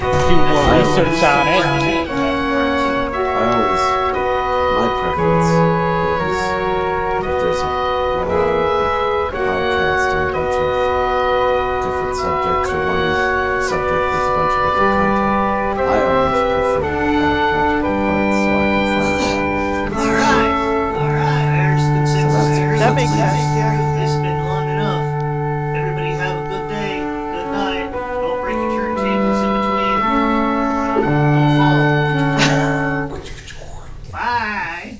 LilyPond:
<<
  \new Staff \with { instrumentName = "oboe" } { \time 4/4 \tempo 4 = 58 dis''4 gis''4 fis''4 e''4 | dis''4 cis''2 dis''4 | e''4 fis''4 dis''4.~ dis''16 e''16~ | e''16 fis''4 d''2 e''8.~ |
e''16 fis''4 g''2 e''8.~ | e''16 fis''2.~ fis''8.~ | fis''1 | e''2 fis''2 | }
  \new Staff \with { instrumentName = "flute" } { \time 4/4 b'2 cis''2 | b'2 ais'4 b'4~ | b'4 cis''4 b'2~ | b'16 cis''4 b'2 c''8 b'16~ |
b'16 a'4 b'2 a'8.~ | a'1~ | a'2. b'4~ | b'4 a'2. | }
  \new Staff \with { instrumentName = "saxophone" } { \time 4/4 fis'4 e'4 cis'4 fis'4~ | fis'4 gis'4 fis'2 | gis'4 fis'2.~ | fis'2~ fis'16 g'4.~ g'16~ |
g'16 d'2. cis'8.~ | cis'16 d'2.~ d'8.~ | d'1~ | d'4 cis'4 d'4 cis'4 | }
  \new Staff \with { instrumentName = "double bass" } { \time 4/4 b4 e'4 ais2 | b4 e4 fis4 b4 | ais8 gis8 ais4 b2~ | b16 ais4 b4 g4 c'8.~ |
c'16 d'4 g2 a8.~ | a16 d2.~ d8.~ | d2 d'8 cis'8 b8 a8 | g4 a4 d2 | }
>>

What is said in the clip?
do more I research on it. Part two, we'll have a part two. I always, my preference is if there's a long podcast on a bunch of different subjects or one subject with a bunch of different content. I always prefer to have multiple parts so I can find what I want to listen to. All right, all right. There's consensus. that's- there. That makes sense, yeah. It's been long enough. Everybody have a good day. Good night. Don't break your turntables in between. Um, don't fall. Bye.